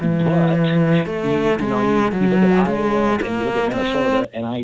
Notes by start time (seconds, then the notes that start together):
0.00 E3
1.05 A3
1.59 G#3
2.12 F#3
2.65 G#3
3.21 A#3
3.72 C4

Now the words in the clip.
But you, you know, you you look at Iowa and you look at Minnesota, and I